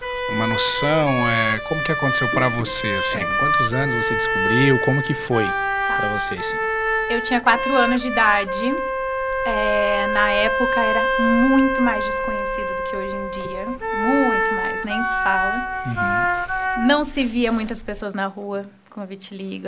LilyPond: \new Staff \with { instrumentName = "oboe" } { \time 4/4 \tempo 4 = 113 b'2 cis''4 d''4~ | d''4 c''4 d''4 a'4~ | a'2 g'2 | a'2 c''4 d''4 |
c''1~ | c''1~ | c''2 a'2 | fis'2 f'4 fis'4 | }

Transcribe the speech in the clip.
uma noção? É, como que aconteceu para você, assim? quantos anos você descobriu? Como que foi tá. para você, assim? Eu tinha quatro anos de idade. É, na época era muito mais desconhecido do que hoje em dia. Muito mais, nem se fala. Uhum. Não se via muitas pessoas na rua com vitiligo.